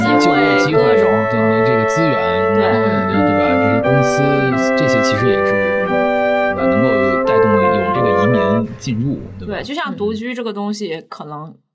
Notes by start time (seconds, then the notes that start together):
0.00 D4 F4 A4 F5
0.34 G4 B4
0.69 A3 A4 C#5 E5
3.12 D4 D5 F5
3.46 C4
3.82 B3 G4 G5
4.47 C4 C5 E5
5.17 G3 B4 D5
5.86 B3 D5 G5
6.55 C4 C5 E5
7.24 A3 A4 C5
7.60 F4
7.94 G#3 B4 D5
8.29 E4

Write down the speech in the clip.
就业机会，各种对你的嗯这个资源，对然后你的嗯对吧？这些公司这些其实也是嗯对吧？能够带动有这个移民进入，对吧？对，就像独居这个东西，可能